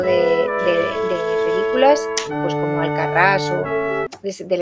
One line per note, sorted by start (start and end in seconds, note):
0.00 0.91 G#3
0.00 0.48 B3
0.00 0.90 B4
0.00 0.47 E5
0.47 2.28 E4
0.47 0.92 D5
0.92 2.26 A3
0.92 3.85 A4
0.92 2.27 C#5
2.26 3.61 D3
2.26 3.62 D4
2.26 3.64 F#5
3.62 4.07 A3
3.62 4.07 C#4
3.62 4.07 E5
3.87 4.07 G4